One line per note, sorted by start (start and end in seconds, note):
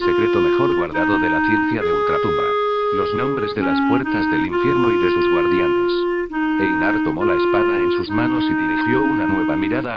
0.00 0.88 F4
0.92 1.77 D#4
1.77 3.56 G#4
3.58 4.01 C#4
4.01 4.46 D#4
4.49 6.28 F4
6.29 7.17 D#4
7.17 8.06 F4
8.06 9.85 D#4